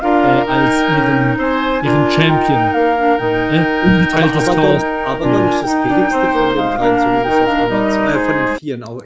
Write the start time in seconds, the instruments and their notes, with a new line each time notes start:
0.00 bassoon D4, clarinet F4, oboe A#4, flute F5
0.46 bassoon D#4, clarinet D#4, flute G5
0.90 bassoon C#4
1.38 bassoon C4, oboe C5, flute G#5
1.82 bassoon D4, clarinet F4, oboe A#4
2.26 bassoon D#4, flute G5
2.50 clarinet D#4
2.72 bassoon A#3, flute F5
2.97 clarinet D4
3.17 bassoon D#3, clarinet D#4, flute G5
4.74 bassoon D#4
5.20 bassoon D4, clarinet F4, flute G#5
5.62 clarinet D#4, bassoon D#4, flute G5
5.88 bassoon D4
6.10 bassoon C4, oboe C5
6.32 bassoon A#3
6.55 bassoon G#3, flute F5
6.77 bassoon A#3, clarinet D4, oboe A#4
7.22 bassoon D#3, clarinet D#4, flute G5
7.45 clarinet D4, flute F5
7.67 bassoon G3, clarinet D#4, flute D#5
8.11 bassoon G#3, oboe G#4, flute C5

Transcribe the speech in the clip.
äh, als ihren, ihren Champion Mhm. Äh, ungeteiltes Aber Abaddon, Chaos. Abaddon ist das billigste von den dreien, zumindest auf Amazon, äh, von den vieren auf,